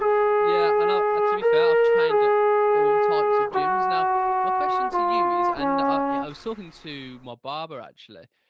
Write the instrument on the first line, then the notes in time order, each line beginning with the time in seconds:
trombone
0.00 G#4
1.40 A#4
2.09 G#4
3.53 F#4
4.92 F4
5.57 C#4